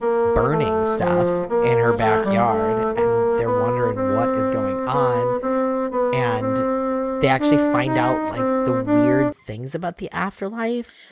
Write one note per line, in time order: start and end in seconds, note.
0.00 0.50 A#3
0.51 0.99 A3
0.99 1.48 F3
1.49 1.98 A#3
1.99 2.24 A3
2.24 2.45 G3
2.45 2.94 A3
2.94 3.44 A#3
3.44 3.93 B3
3.94 4.90 C4
4.90 5.39 B3
5.41 5.90 C4
5.90 6.39 B3
6.39 7.37 C4
7.38 7.85 D4
7.85 8.35 D#4
8.35 8.84 C4
8.85 9.32 D4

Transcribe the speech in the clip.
burning stuff in her backyard and they're wondering what is going on and they actually find out like the weird things about the afterlife,